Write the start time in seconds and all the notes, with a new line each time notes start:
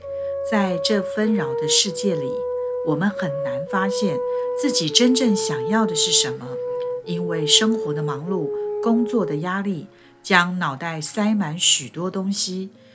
0.00 C#5
1.21 A#4
1.83 B4
3.06 C#5
3.66 B4
4.87 A4
6.42 B4
7.04 A4
8.23 G#4